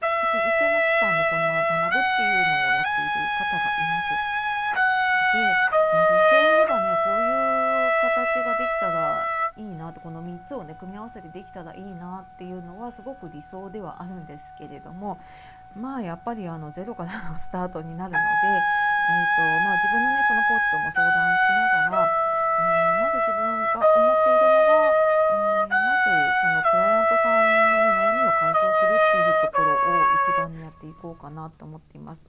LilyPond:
\new Staff \with { instrumentName = "trumpet" } { \time 4/4 \tempo 4 = 63 e''2 fis''4 gis''4~ | gis''4 fis''4 dis''4 e''4~ | e''2 fis''2~ | fis''1~ |
fis''2. gis''4~ | gis''2 fis''4 e''4~ | e''4 dis''2 fis''4 | e''2 dis''4 cis''4 | }